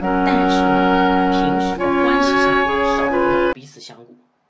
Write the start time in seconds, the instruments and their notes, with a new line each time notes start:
0.00 bassoon F#3, clarinet C#4, oboe A#4, flute F#5
1.76 bassoon C#4, clarinet F4, oboe C#5, flute G#5
2.22 clarinet F#4
2.65 bassoon C#3, clarinet G#4
3.09 clarinet F4, oboe B4